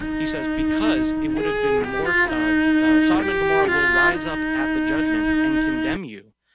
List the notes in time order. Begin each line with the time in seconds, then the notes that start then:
0.00 D#4
1.36 G#4
1.84 G4
2.05 F4
2.28 D#4
3.21 G4
3.67 F4
4.13 D#4